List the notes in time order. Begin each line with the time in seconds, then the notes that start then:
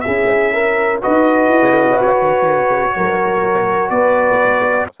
0.00 E4 G#4 E5
0.06 C#4
0.53 A#4
1.01 D#4 F#4 B4 D#5
1.47 E4
1.99 F#4 C#5
2.95 F#3 A#4
3.89 B3 B4 D5